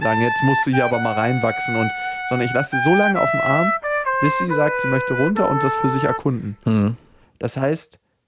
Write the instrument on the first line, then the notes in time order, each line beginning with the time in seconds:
trumpet
0.00 A5
0.72 G5
0.92 F#5
2.71 G5
3.14 E5
3.82 D5
4.04 C5
4.48 B4
5.35 A4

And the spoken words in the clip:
sagen, jetzt musst du hier aber mal reinwachsen und, sondern ich lasse sie so lange auf dem Arm, bis sie sagt, sie möchte runter und das für sich erkunden. Hm. Das heißt,